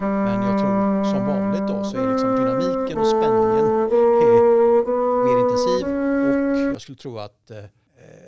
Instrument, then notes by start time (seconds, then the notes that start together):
bassoon
0.00 G3
1.93 C4
2.94 A3
3.88 A#3
4.83 B3
5.79 C#4